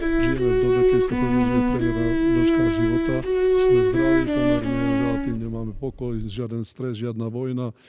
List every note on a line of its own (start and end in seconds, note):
0.00 0.36 E4
0.37 1.08 F#4
1.10 1.79 B3
1.79 3.22 E4
3.23 3.93 F#4
3.93 4.26 E4
4.26 4.62 D4
4.63 5.34 C#4